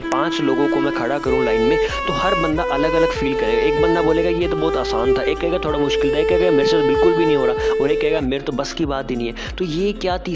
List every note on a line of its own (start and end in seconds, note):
0.02 1.25 E4
1.25 1.89 A4
1.89 2.52 C#5
2.56 3.14 B4
3.14 4.40 A4
4.43 5.68 G4
5.68 8.21 A4